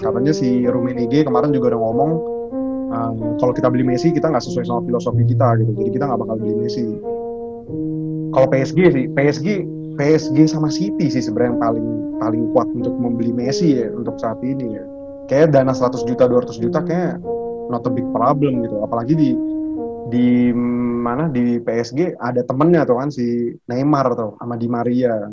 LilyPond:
\new Staff \with { instrumentName = "tuba" } { \time 4/4 \tempo 4 = 94 g4 c'8 ais8 a4 ais4 | c'4 d'8 dis'8 f'4 f4 | ais,4 g4 gis4 ais4 | dis1 |
dis'2 d'4 dis'4 | c'4 gis4 cis'2~ | cis'8 c'8 ais4 f4 ais4 | c'4 cis'4 dis'4 ais4 | }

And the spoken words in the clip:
Katanya si Rummenigge kemarin juga udah ngomong eh, kalau kita beli Messi kita nggak sesuai sama filosofi kita gitu. Jadi kita nggak bakal beli Messi. Kalau PSG sih, PSG PSG sama City sih sebenarnya yang paling paling kuat untuk membeli Messi ya untuk saat ini ya. Kayak dana 100 juta 200 juta kayak not a big problem gitu. Apalagi di di mana di PSG ada temennya tuh kan si Neymar tuh sama Di Maria.